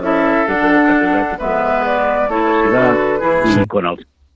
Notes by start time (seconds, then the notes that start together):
0.00 C#4 E4 A4 E5
0.47 D4 F#5
1.38 G#3 B3 B4 E5
1.85 D5
2.28 A3 E4 A4 C#5
2.73 D3 F#4 B4
3.19 E3 E4 G#4
3.43 D4